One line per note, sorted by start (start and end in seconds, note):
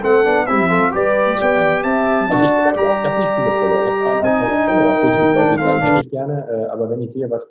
0.00 0.25 A3
0.00 0.24 C4
0.00 0.45 A4
0.00 0.46 F#5
0.24 0.48 B3
0.24 0.47 D4
0.46 0.93 C4
0.46 0.69 E4
0.46 0.68 G4
0.46 0.91 E5
0.68 0.91 F4
0.68 0.91 A4
0.91 1.39 G3
0.91 2.28 G4
0.91 1.36 B4
0.91 1.40 D5
1.36 1.83 B3
1.36 1.82 D5
1.36 1.83 G5
1.83 2.29 C4
1.83 2.29 E5
1.83 2.74 A5
2.29 2.74 D4
2.29 2.75 F#4
2.29 4.00 D5
2.75 4.21 G3
2.75 4.23 G4
2.75 4.23 A#5
4.00 4.68 D#5
4.21 4.44 C4
4.21 5.36 D#4
4.21 4.67 G#5
4.47 4.66 D4
4.66 5.11 D#4
4.66 5.58 A#4
4.66 5.57 G5
5.14 5.82 D#3
5.36 5.59 D4
5.57 5.80 C4
5.57 5.81 A4
5.57 6.01 F5
5.80 6.01 D3
5.80 6.01 D4
5.80 6.01 B4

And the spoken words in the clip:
Mhm. Ja, spannend. Cool. Also ich zum Beispiel auch, ich habe nicht viele Follower, ich habe zweieinhalbtausend Follower. Gut, es gibt Leute, die sagen, hätte ich gerne, äh, aber wenn ich sehe, was,